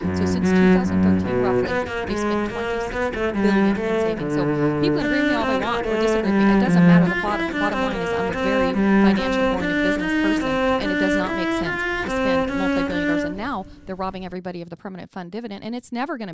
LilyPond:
\new Staff \with { instrumentName = "cello" } { \time 4/4 \tempo 4 = 144 fis,4 fis4 fis,4 b,4 | b8 ais8 gis4 ais4 b8 a8 | g4 a4 d2 | d'4 c'8 ais8 a4 g4 |
f4 f'8 e'8 d'8 c'8 ais4 | c'4 g4 c'4 d'4 | dis'4 c'4 d'4 e'4 | f'4 c'4 cis'4 d'4 | }